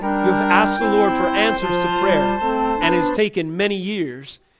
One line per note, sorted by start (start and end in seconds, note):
0.00 0.79 G3
0.00 0.78 D4
0.00 0.80 A#4
0.00 1.59 G5
0.78 1.59 C4
0.78 1.57 E4
0.78 3.16 C5
1.60 2.00 F3
1.60 2.39 F4
1.60 3.17 A5
2.00 2.39 G3
2.39 2.78 A3
2.39 2.76 C4
2.76 3.17 B3
2.76 3.16 D4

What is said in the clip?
You've asked the Lord for answers to prayer, and it has taken many years